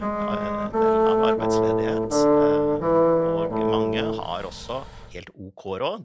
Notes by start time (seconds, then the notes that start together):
0.00 G#3
0.72 A3
1.36 A2
2.09 D3
2.80 E3
3.48 A2